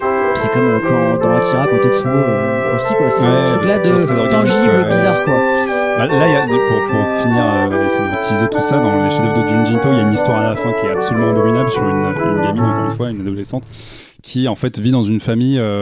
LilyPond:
<<
  \new Staff \with { instrumentName = "trumpet" } { \time 4/4 \tempo 4 = 148 c''2. d''4~ | d''4 e''2. | d''2 e''4 fis''4 | g''4 a''4 g''4 a''4 |
ais''4 a''2 g''4~ | g''4 fis''2.~ | fis''2 e''4 d''4 | cis''4 b'2 a'4 | }
  \new Staff \with { instrumentName = "horn" } { \time 4/4 g'4 a'8 b'8 c''2 | b'4 c''2.~ | c''4 b'4 c''2 | d''4 c''4 d''4 c''4 |
ais'4 dis''4 d''8 c''8 b'4 | a'1 | cis''4 d''4 a'4. b'8~ | b'8 a'4. gis'4 e'4 | }
  \new Staff \with { instrumentName = "trombone" } { \time 4/4 e'2 g'4 a'4 | g'2. a'4~ | a'4 g'2 a'4 | g'2. fis'4 |
g'2 fis'4 g'4 | e'4 d'2. | cis'4 d'4 e'4 fis'8 e'8~ | e'4 fis'4 e'8 d'8 cis'4 | }
  \new Staff \with { instrumentName = "tuba" } { \time 4/4 c'8 b8 a4 e4 f4 | g4 c4 c'8 b8 a8 g8 | f4 g4 c'4 b8 a8 | b4 c'4 b4 a4 |
g4 c'4 d'4 e'4 | cis'4 d'4 d4 d'4 | ais4 b4 cis'4 fis8 gis8 | a4 d4 e4 a,4 | }
>>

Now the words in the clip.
c'est comme euh, quand dans Akira quand Tetsuo euh, grossit quoi. C'est ce truc là bah, de tangible bizarre quoi. Bah, là y a, pour, pour finir euh, essayer de vous teaser tout ça dans les chefs-d'œuvre de Junji Ito il y a une histoire à la fin qui est absolument abominable sur une, une gamine encore une fois une adolescente qui en fait vit dans une famille